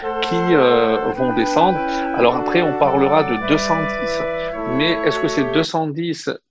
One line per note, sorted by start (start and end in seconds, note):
0.00 1.13 A3
0.00 1.13 A4
0.00 1.16 C5
0.00 1.13 F#5
1.13 1.70 B3
1.13 1.72 D4
1.13 2.26 B4
1.13 2.26 G5
1.72 2.29 C#4
1.72 2.29 E4
2.26 2.82 D4
2.26 2.82 F#4
2.26 2.83 A4
2.26 3.40 F#5
2.82 3.39 F#3
2.82 3.38 A4
2.82 4.51 D5
3.39 3.96 G3
3.39 4.53 B4
3.39 5.65 E5
3.96 4.53 E3
4.51 5.65 A3
4.51 5.08 E4
4.51 5.65 C#5
5.08 5.36 F#4
5.36 5.64 G4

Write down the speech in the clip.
qui euh, vont descendre, alors après on parlera de 210, mais est-ce que c'est 210